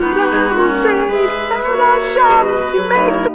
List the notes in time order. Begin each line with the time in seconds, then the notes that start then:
0.00 B3 D#4 F#4 B4
0.54 A#3 C#4 C#5
1.07 G#3 G#4 B4 E5
1.63 A#3 F#4 C#5
2.18 B3 D#5
2.46 B4
2.75 F#3 C#5
3.02 E4 A#4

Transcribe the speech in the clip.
Saddam Hussein's donut shop. He makes the